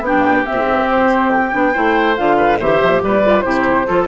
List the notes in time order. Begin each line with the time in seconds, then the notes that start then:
0.00 B3 D4 G4 G5
0.46 C4 E5
0.91 C5
1.30 G5
1.51 B3 D4
1.72 A3 E4 C5
2.16 D3 F4 F5
2.37 B4
2.59 E3 G4 C5 E5
2.82 F3
3.02 G3 B4 D5
3.23 F4
3.41 C3 E4 G4 C5
3.86 F3 F4 A4